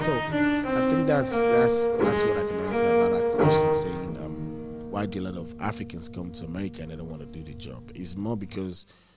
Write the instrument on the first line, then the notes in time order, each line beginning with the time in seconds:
double bass
0.00 D#4
0.31 D4
0.64 C4
1.31 A#3
2.02 G#3
2.71 A#3
3.42 D#3
4.08 A#3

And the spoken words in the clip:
So I think that's that's that's what I can answer about that question. Saying um, why do a lot of Africans come to America and they don't want to do the job? It's more because